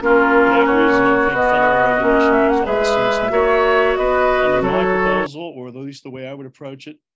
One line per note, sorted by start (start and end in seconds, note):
0.00 1.32 A#3
0.00 1.32 C#4
0.00 0.65 F4
0.00 0.67 A#4
0.65 2.63 F#4
0.65 1.33 C#5
1.32 1.98 B3
1.32 2.32 D#5
1.98 2.66 A#3
1.98 2.63 C#4
2.32 2.48 E5
2.48 2.65 F#5
2.63 3.30 G#3
2.63 3.29 G#4
2.63 3.31 B4
2.63 3.95 E5
3.29 3.96 A#3
3.29 5.26 F#4
3.29 3.98 C#5
3.95 4.61 B3
3.95 4.62 B4
3.95 4.61 D#5
4.61 5.26 F#3
4.61 5.26 A4
4.61 5.26 C#5